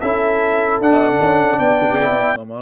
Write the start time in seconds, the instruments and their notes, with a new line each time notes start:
0.00 tuba C#4, trombone E4, horn A4, trumpet E5
0.80 tuba D4, trombone D4, trumpet F#5
1.21 tuba C#4
1.58 tuba B3, horn D5, trumpet G5
2.01 trombone E4